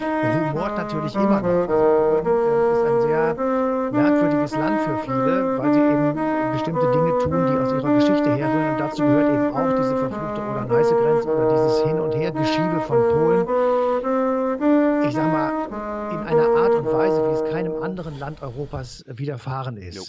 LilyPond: \new Staff \with { instrumentName = "bassoon" } { \time 4/4 \tempo 4 = 107 dis'4 gis4 g8 f8 dis4 | ais2 c'4 d'4 | dis'4 c'4 d'4 dis'4 | b4 c'4 d'4 dis'4 |
d'4 c'4 gis4 ais4 | dis2 dis'4 ais4 | b4 c'4 d'4 dis'4 | gis4 ais4 dis2 | }